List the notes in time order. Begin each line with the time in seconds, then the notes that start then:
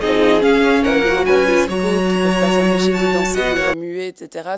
0.00 C4 D#4 G#4 D#5
0.40 C#4 F5
0.82 A#3 A#4 F#5
1.07 F#4
1.25 C#4 B4 G#5
1.46 F4
1.68 F#3 F#4 C#5 A#5
2.93 A5
3.33 B3 D#5 F#5
3.55 A#3 C#5